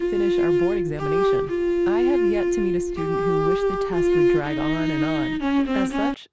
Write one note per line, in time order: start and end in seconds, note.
0.00 0.97 F4
0.98 1.48 G4
1.49 2.96 F4
2.96 3.92 G4
3.92 4.42 F4
4.44 5.40 D#4
5.40 5.65 C#4
5.66 5.90 C4
5.90 6.14 C#4